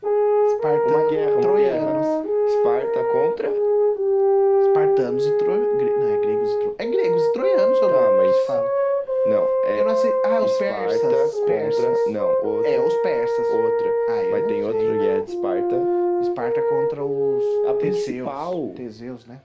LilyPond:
\new Staff \with { instrumentName = "horn" } { \time 4/4 \tempo 4 = 106 gis'4 ais'4 gis'4 dis'4 | gis'4 ais'4 gis'4 g'4~ | g'4 gis'2. | ais'4 c''2 cis''4 |
c''2. ais'4 | gis'8 ais'4 c''8 ais'2~ | ais'2 a'4 f'4~ | f'4 ais'4 gis'2 | }